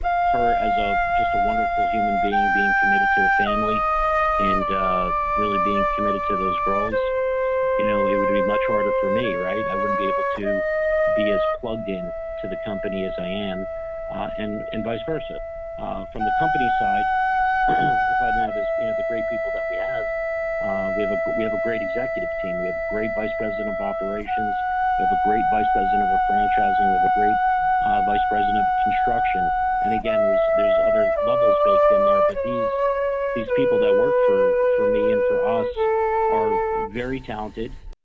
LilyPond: \new Staff \with { instrumentName = "flute" } { \time 4/4 \tempo 4 = 52 f''2 g''4 dis''4 | d''2 c''2 | cis''4 dis''4 e''2~ | e''2 fis''2 |
e''1~ | e''4 fis''2.~ | fis''2 e''4 d''4 | cis''4 b'2 a'4 | }